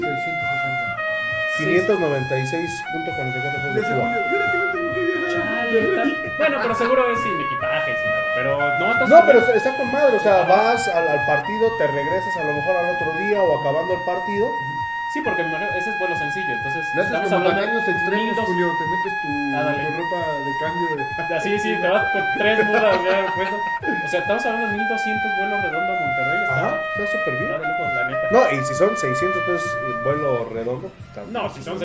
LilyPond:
\new Staff \with { instrumentName = "trumpet" } { \time 4/4 \tempo 4 = 63 f''4 dis''4 gis''4 fis''4 | f''4 dis''2 cis''4 | dis''4 f''8 fis''8 gis''4 g''8 gis''8 | ais''4 gis''4 ais''2 |
gis''2 g''8 gis''8 ais''4 | gis''4 ais''4 gis''4 g''8 gis''8 | ais''4 gis''4 g''4 f''4 | dis''4 f''8 dis''8 d''2 | }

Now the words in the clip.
660. 596.44 pesos de Desde TUA. julio. Y ahora que no tengo que viajar. Chale, está- Bueno, pero seguro es sin equipaje y sin nada. Pero no estás No, pero está- está con madre, o sea, vas al, al partido, te regresas a lo mejor al otro día o acabando el partido. Sí, porque me imagino, ese es vuelo sencillo. Entonces, Le haces como tacaños extremos, 1200. Julio. Te metes tu, Ah, tu ropa de cambio. De... Así, sí, te vas con tres mudas ya puestas. O sea, estamos hablando de 1200 vuelos redondo a Monterrey. Está, Ajá, está súper está bien. de lujo, la neta. No, y si son 600 pesos el vuelo redondo. está No, si son mejor.